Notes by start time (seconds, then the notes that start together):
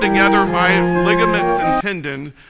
0.00 G3 E4 A#4 G5
0.45 F3 F4 G#4 G#5
0.65 A#4
0.93 C5
1.36 A#3 C#5 G5
1.60 C4 D#4 D#5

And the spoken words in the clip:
together by its ligaments and tendons,